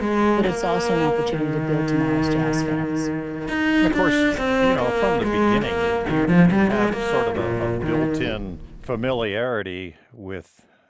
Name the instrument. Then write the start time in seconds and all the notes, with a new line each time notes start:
cello
0.00 G#3
0.47 A#3
1.32 D#3
3.48 D#4
3.93 D4
4.37 C4
4.78 A#3
5.23 G#3
5.62 A#3
6.09 D#3
6.28 F3
6.50 G3
6.70 G#3
6.92 A#3
7.38 A#2
7.82 D#3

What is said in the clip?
but it's also an opportunity to build tomorrow's jazz fans. And of course, you know, from the beginning, you you have sort of a, a built-in familiarity with